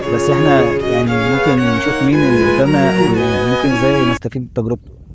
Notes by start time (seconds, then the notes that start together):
0.00 C#3 F4 G#4 C#5
0.79 F#4 D#5
1.06 C#4 G#4 C#5 F5
1.31 B3
1.57 A#3 C#4 F#5
1.85 D#4
2.11 G#3 F4 B4 G#5
2.61 F#3 F#4 A#4 A#5
3.14 B3 D#5 G#5
3.67 C#4 E4 C#5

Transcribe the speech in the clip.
بس إحنا يعني ممكن نشوف مين اللي قدامنا وممكن إزاي نستفيد من تجربته.